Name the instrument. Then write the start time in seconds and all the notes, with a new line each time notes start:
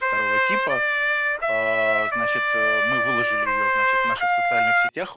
trumpet
0.01 C5
0.68 D5
1.41 E5
2.11 D5
3.46 C5
4.20 F5